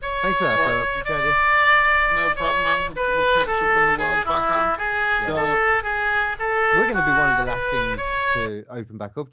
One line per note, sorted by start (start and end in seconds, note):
0.02 1.05 C#5
1.05 2.36 D5
2.36 2.89 C#5
2.96 3.46 B4
3.46 3.98 A4
3.98 4.25 G#4
4.25 4.78 E4
4.78 5.31 G#4
5.36 5.83 A4
5.83 6.36 G#4
6.39 6.92 A4
6.93 7.46 F#4
7.46 7.97 B4
7.97 8.49 C#5